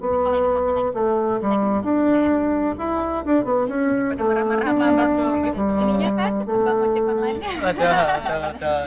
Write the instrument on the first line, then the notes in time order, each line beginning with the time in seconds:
bassoon
0.00 B3
0.94 A3
1.41 G3
1.83 D4
2.78 E4
3.24 D4
3.44 B3
3.68 C#4
4.18 A3
4.63 D4
5.56 G3
6.45 A3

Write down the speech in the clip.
Tapi kalau lagi Iya. moodnya lagi jelek itu pasti kayak ya lah gitu. Mm-mm, daripada marah-marah sama Mm, abang gitu. ininya kan abang ojek online. Nya betul betul betul.